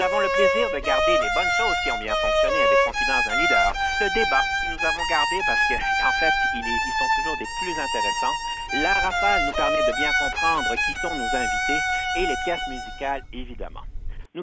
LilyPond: \new Staff \with { instrumentName = "violin" } { \time 4/4 \tempo 4 = 145 cis''2 dis''4 f''4~ | f''4 dis''4 cis''4 gis''4 | f''4 g''2~ g''8 gis''8 | ais''4 gis''4 g''2 |
a''2 ais''2~ | ais''4 g''4 f''4 dis''4 | fis''4 gis''8 fis''8 gis''8 fis''4.~ | fis''1 | }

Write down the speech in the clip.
avons le plaisir de garder les bonnes choses qui ont bien fonctionné avec Confidence d'un leader. Le débat que nous avons gardé parce qu'en en fait, ils sont toujours des plus intéressants. La rafale nous permet de bien comprendre qui sont nos invités et les pièces musicales, évidemment. Nous